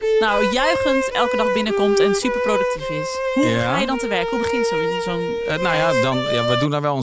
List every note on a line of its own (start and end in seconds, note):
0.01 0.27 A4
0.27 0.55 B4
0.57 1.11 C5
1.11 1.66 B4
1.67 2.22 G4
2.22 2.78 B4
2.79 3.90 C5
3.90 5.56 A#4
5.56 6.11 C5
6.11 6.66 D5